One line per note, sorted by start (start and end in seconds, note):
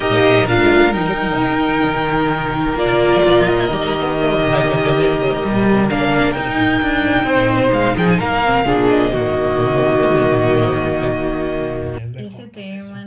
0.00 0.45 D#4
0.00 0.46 G4
0.00 7.26 A#4
0.00 0.46 D#5
0.46 0.92 D4
0.46 0.93 F4
0.46 0.92 F5
0.92 1.84 D#4
0.92 2.76 D#4
0.92 2.77 G5
1.84 2.74 D#3
2.74 3.20 A#3
2.74 3.68 F4
2.74 3.45 D5
3.24 3.69 A#2
3.45 5.87 D#5
3.69 5.42 D#3
3.69 5.90 G4
5.44 5.90 G3
5.90 6.35 A#3
5.90 6.35 D4
5.90 6.32 F5
6.32 8.43 D#4
6.32 6.81 D#4
6.32 7.71 G5
6.82 7.24 D4
7.24 7.70 C4
7.24 7.96 C5
7.72 7.95 G#3
7.72 7.96 F5
7.97 8.20 F3
7.97 8.18 G#4
7.97 8.09 G5
8.09 8.20 G#5
8.18 8.65 A#3
8.18 8.64 A#4
8.18 8.88 F5
8.44 8.66 C4
8.65 9.11 A#2
8.65 9.12 D4
8.65 9.12 G#4
8.88 11.98 D#5
9.12 11.98 D#3
9.12 11.98 A#3
9.12 11.98 F#4